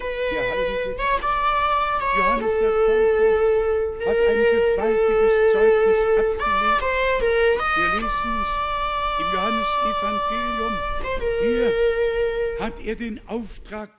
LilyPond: \new Staff \with { instrumentName = "viola" } { \time 4/4 \tempo 4 = 150 b'2~ b'8 cis''8 d''4~ | d''4 cis''4 a'2~ | a'2 ais'2 | a'1 |
d''4 c''4 ais'4 dis''4 | d''1~ | d''2.~ d''8 c''8 | ais'1 | }